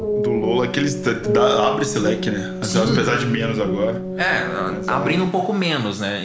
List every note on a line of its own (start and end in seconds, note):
0.00 0.41 G#3
0.41 1.22 F#3
1.23 2.02 G#3
2.02 2.83 F#3
2.84 3.63 C#3
3.63 5.26 F#3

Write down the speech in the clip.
do Lola, que eles dá, abre esse leque, né? Apesar de menos agora. É, Mas, abrindo um pouco menos, né?